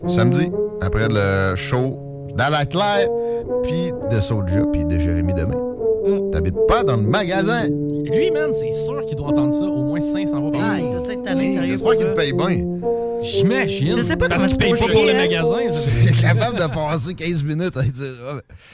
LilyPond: \new Staff \with { instrumentName = "tuba" } { \time 4/4 \tempo 4 = 117 f4 gis4 cis2~ | cis4.~ cis16 ais4 b4 cis'16~ | cis'8. d'4. cis'8 b8 a8 g16~ | g8. a8 g8 fis8 e8 d4 a16~ |
a2 d'2~ | d'4 b4 c'4 a4 | f4 ais4 g4 f4 | c'8 ais8 a4 ais4 ais,4 | }